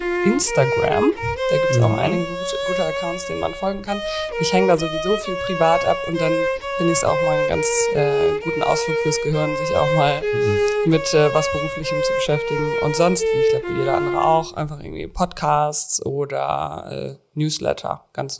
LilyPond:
\new Staff \with { instrumentName = "violin" } { \time 4/4 \tempo 4 = 132 f'4 ais'4 gis'8 ais'8 c''4 | cis''1~ | cis''8 dis''4 ais'4 dis''4 cis''8~ | cis''4. c''4 cis''4 c''8~ |
c''8 ais'4 gis'4 ais'4.~ | ais'8 c''2 gis'4. | cis''2 c''4 ais'4~ | ais'4 a'4 f'2 | }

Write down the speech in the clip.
Instagram. Da gibt es auch Mhm. einige gute, gute Accounts, denen man folgen kann. Ich hänge da sowieso viel privat ab und dann finde ich es auch mal einen ganz äh, guten Ausflug fürs Gehirn, sich auch mal mit äh, was Beruflichem zu beschäftigen. Und sonst, wie ich glaube, jeder andere auch, einfach irgendwie Podcasts oder äh, Newsletter, ganz